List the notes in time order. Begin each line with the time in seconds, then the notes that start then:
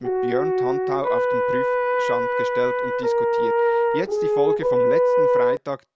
0.03 F#4
1.03 B4
3.02 A#4
4.07 G#4
4.61 B4